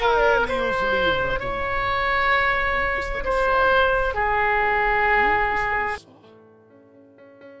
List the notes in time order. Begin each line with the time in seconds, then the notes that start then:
0.00 A#4
0.48 C5
1.39 C#5
3.24 C5
4.14 G#4